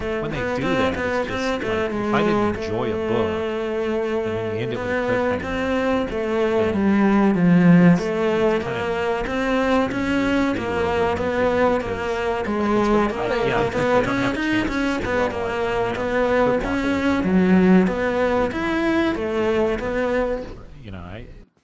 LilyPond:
\new Staff \with { instrumentName = "cello" } { \time 4/4 \tempo 4 = 94 a8 b8 c'8 b8 c'8 a8 gis4 | a2.~ a8 b8~ | b8 c'4 a4 g4 f8~ | f8 a4 ais4 c'4 cis'8~ |
cis'8 ais4 b4 ais4 gis8~ | gis8 ais4 b8 cis'8 dis'8 cis'8 b8 | ais4 b4 cis'4 fis4 | b4 e'4 a4 b4 | }